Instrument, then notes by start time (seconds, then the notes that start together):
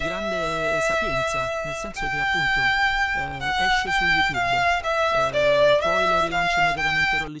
violin
0.00 E5
1.95 G5
3.40 F#5
3.86 G5
4.34 F5
4.83 E5
5.33 D5
5.81 E5
6.31 F5
6.76 G5